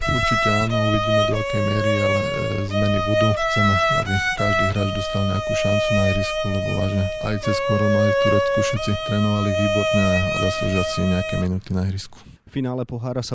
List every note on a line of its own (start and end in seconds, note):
0.01 0.69 E5
0.69 1.33 D#5
1.33 2.68 C#5
2.70 3.36 D#5
3.36 4.04 E5
4.06 4.37 F#5
4.37 4.71 E5
4.75 7.43 D#5
7.43 8.76 C#5
8.76 11.46 D#5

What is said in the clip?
Určite áno, uvidíme do akej miery, ale e, zmeny budú budú. Chceme, aby každý hráč dostal nejakú šancu na ihrisku, lebo vážne aj cez koronu, aj v Turecku všetci trénovali výborne a zaslúžia si nejaké minúty na ihrisku finále pohára sa